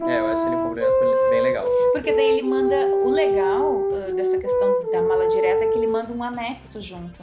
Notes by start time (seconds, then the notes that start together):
0.00 E4
0.79 C5
1.61 B4
2.03 A4
2.43 G4
4.05 F#4
4.43 B4
4.83 A4